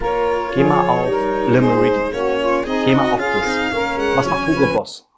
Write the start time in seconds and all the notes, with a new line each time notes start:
0.00 A#3 F4 A#4 C#5
0.55 F3 G#4
1.04 G3 D#4
1.10 A#4
1.58 G#3 G#4 C5
2.12 A#3 C#4 F#4 C#5
2.40 F4
2.62 C4 D#4 G#4 D#5
2.92 F#4
3.16 C#4 F4 G#4 F5
3.44 C4 D#4
3.71 A#3 C#4 A#4
3.96 G#3 F#5
4.21 F#3 C#5
4.27 G#5
4.52 F3 B4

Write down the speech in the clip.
Geh mal auf Le Meridian. Geh mal auf das. Was macht Hugo Boss?